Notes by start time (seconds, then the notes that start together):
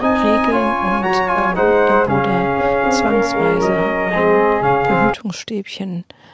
0.00 C4 D#4 D#5 G#5
0.51 C#4 F4 C#5
1.02 F#3 F#4 A#5
1.27 F4 G#5
1.55 G#3 D#4 C5 F#5
2.06 C#3 C#4 G#4 F5
2.58 C#4
2.84 C4
3.09 A#3 A#4
3.34 G#3
3.60 F#3 D#5
4.11 G#3 C4 G#4
4.61 C#3 C#4 F5
4.88 C4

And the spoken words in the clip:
Regeln. Und ähm, ihr wurde zwangsweise ein Verhütungsstäbchen,